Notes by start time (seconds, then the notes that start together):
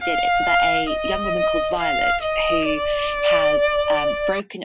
0.00 F5
0.86 D#5
1.78 F5
2.20 D#5
2.65 D5